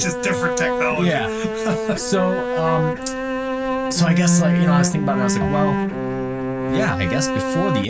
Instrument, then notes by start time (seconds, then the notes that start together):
cello
0.00 B3
0.96 A3
1.98 B3
2.97 C4
3.95 F3
4.91 G3
5.91 C3
6.88 C4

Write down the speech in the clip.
Just different technology. Yeah. so, um, so I guess like, you know, I was thinking about it. I was like, well, yeah, I guess before the